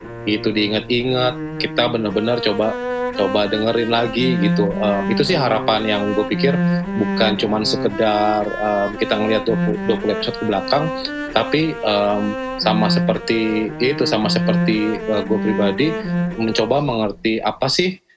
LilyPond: \new Staff \with { instrumentName = "cello" } { \time 4/4 \tempo 4 = 114 ais,2 dis2 | ais4 b4 c'8 d'8 dis'8 c'8 | f4 g4 c4 c'4 | f4 g4 c4 e'4 |
f'4 c'4 f8 g8 a8 ais8 | c'4 d'8 c'8 ais4 c'4 | f4 ais4 dis4 f4 | ais8 a8 g4 a8 f8 ais4 | }